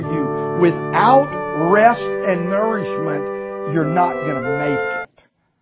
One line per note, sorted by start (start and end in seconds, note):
0.00 1.27 D3
0.00 1.26 A3
0.00 1.27 F#4
0.00 3.80 D5
1.29 1.91 F#3
1.29 1.91 D4
1.29 1.89 A4
1.89 3.79 G3
1.89 4.43 G4
1.89 3.79 B4
3.79 4.09 C4
3.79 5.05 C5
3.79 4.42 E5
4.09 4.41 B3
4.42 5.05 A3
4.42 5.05 A4
4.42 5.05 F5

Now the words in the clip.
you. Without rest and nourishment, you're not gonna make it.